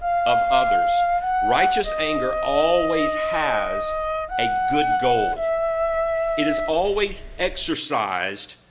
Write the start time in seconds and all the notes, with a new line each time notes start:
0.00 F5
1.20 F#5
1.83 D#5
4.28 F#5
5.35 E5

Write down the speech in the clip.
of others. Righteous anger always has a good goal. It is always exercised